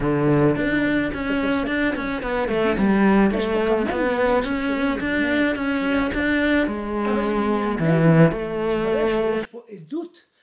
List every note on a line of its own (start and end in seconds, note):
0.00 0.56 D3
0.56 1.11 D4
1.13 1.66 C#4
1.66 1.94 D4
1.95 2.22 C#4
2.22 2.48 B3
2.48 2.76 A3
2.78 3.31 G3
3.31 3.86 A3
3.91 4.44 B3
4.44 4.99 C#4
5.00 5.55 D4
5.55 6.11 C#4
6.14 6.67 D4
6.67 7.78 G#3
7.79 8.31 E3
8.31 9.42 A3